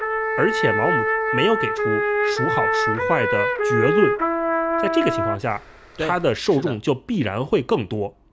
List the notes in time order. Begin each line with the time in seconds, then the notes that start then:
0.00 A4
1.78 G#4
2.36 A4
2.97 B4
3.58 G#4
4.20 E4